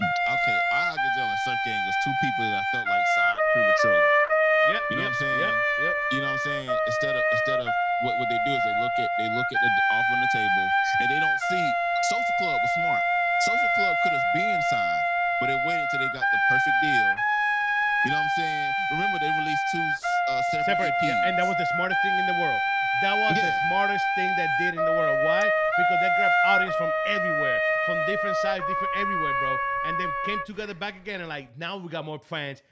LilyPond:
\new Staff \with { instrumentName = "trumpet" } { \time 4/4 \tempo 4 = 63 f''4 g''2 f''8 dis''8 | d''8 dis''8 d''2 dis''4 | f''2 g''2 | f''1~ |
f''4 g''4 gis''4 g''4~ | g''4 f''2 g''4~ | g''2 dis''4 f''4 | dis''2 cis''2 | }